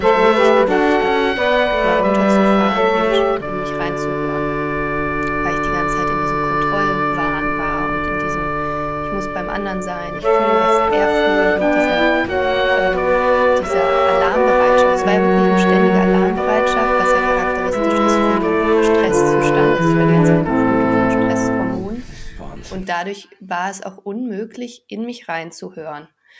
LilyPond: <<
  \new Staff \with { instrumentName = "oboe" } { \time 4/4 \tempo 4 = 88 e''4 fis''2 e''4~ | e''4 d''2.~ | d''1~ | d''2. e''4 |
fis''4 g''4 fis''4 d''4 | e''4 d''4 cis''2 | d''2 e''4 d''8 c''8 | b'2 a'2 | }
  \new Staff \with { instrumentName = "horn" } { \time 4/4 c''8 b'8 a'4 d''2 | cis''4 a'2.~ | a'1~ | a'2. cis''4 |
d''2 cis''4 b'4 | cis''4 b'4 ais'2 | b'2. a'4~ | a'4 gis'4 e'2 | }
  \new Staff \with { instrumentName = "saxophone" } { \time 4/4 a'8 g'8 fis'4 b'2 | a'8 g'8 fis'2.~ | fis'1~ | fis'2. a'4~ |
a'4 d'8 e'8 fis'2 | g'4 fis'2.~ | fis'2 e'2 | f'4 e'8 d'8 c'2 | }
  \new Staff \with { instrumentName = "cello" } { \time 4/4 a4 d'8 cis'8 b8 a8 g4 | a4 d2.~ | d1~ | d2. a4 |
d'4 b4 ais4 b4 | ais4 b4 fis2 | b2 gis4 a4 | d4 e4 a,2 | }
>>